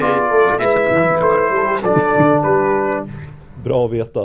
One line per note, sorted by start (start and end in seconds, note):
0.00 0.30 B3
0.00 0.59 F4
0.00 0.29 G#4
0.00 0.58 D5
0.29 0.59 A3
0.29 0.60 A4
0.58 0.89 G#3
0.58 1.82 E4
0.58 1.53 B4
0.58 1.19 E5
0.90 1.20 E3
1.21 1.50 A3
1.21 1.83 C5
1.50 1.80 G3
1.50 1.65 A4
1.65 1.81 G4
1.82 2.13 F#3
1.82 3.08 D4
1.82 2.42 A4
1.82 2.43 D5
2.15 2.43 D3
2.42 3.05 G3
2.42 3.03 G4
2.42 3.04 B4